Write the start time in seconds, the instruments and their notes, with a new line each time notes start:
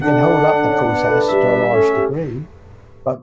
0.00 trombone D4, tuba D4, horn A4, trumpet F#5
0.67 tuba C#4
0.85 tuba B3, horn B4
1.07 tuba A3
1.27 tuba G3, trumpet E5
1.70 tuba A3, trombone C#4, horn A4
1.93 horn G4